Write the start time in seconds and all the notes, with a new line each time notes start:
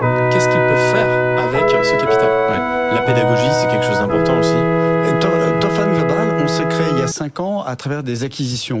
0.00 B2 D#4 F#4 B4
1.52 G#3 E4 B4 E5
2.04 A3 C#5 F#5
2.55 B3 B4
3.06 B2 D#4
4.08 E3 G#4 E5